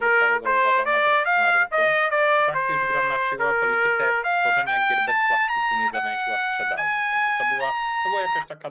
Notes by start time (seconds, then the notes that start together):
0.01 A#4
0.45 C5
0.85 D5
1.25 F5
1.71 D#5
2.10 D5
2.54 C5
3.39 A#4
4.23 F5
4.66 G5
5.07 A5
5.48 A#5
5.93 F#5
6.76 G#5
7.60 A#5